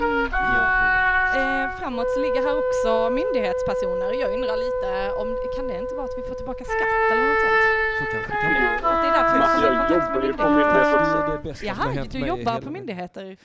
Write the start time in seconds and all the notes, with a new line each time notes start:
0.00 A#4
0.31 F#4
1.90 B4
6.68 A4
8.30 G#4
8.81 E4
10.37 D4